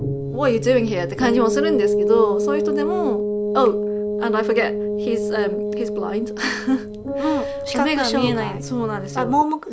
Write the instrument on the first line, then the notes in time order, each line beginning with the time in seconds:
tuba
0.00 C#3
1.19 G#3
7.05 C#4
8.22 C#3